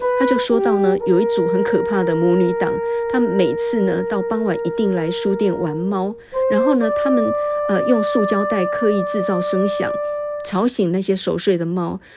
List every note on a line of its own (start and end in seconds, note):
0.00 0.48 B4
0.49 0.99 G4
1.00 6.29 A#4
6.32 6.79 C5
6.79 10.57 D5